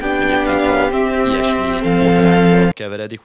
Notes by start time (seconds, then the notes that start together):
0.00 B3 D4 G4 G5
0.45 F5
0.90 C4 E5
1.81 F3 A4 F5